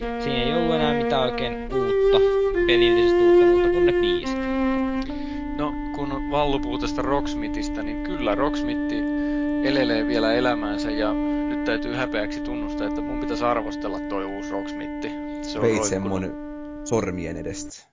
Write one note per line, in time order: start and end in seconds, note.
0.00 1.69 A#3
1.70 2.54 G4
2.54 4.21 F4
4.21 5.06 C4
5.06 17.70 D4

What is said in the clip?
siinä ei ollut enää mitään oikein uutta pelillisesti uutta muuta kuin ne biisit. No, kun Vallu puhuu tästä Rocksmithista, niin kyllä Rocksmithi elelee vielä elämäänsä ja nyt täytyy häpeäksi tunnustaa, että mun pitäisi arvostella toi uusi Rocksmithi. Se on Veit sormien edestä.